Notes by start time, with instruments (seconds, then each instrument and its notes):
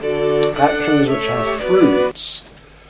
0.00 cello D3, viola F#4, violin A4 D5
0.53 cello D4, viola A4, violin D5 F#5
1.07 cello A3, violin C#5 E5
1.33 viola G4
1.58 cello B3, viola F#4, violin B4 D5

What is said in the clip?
actions which have fruits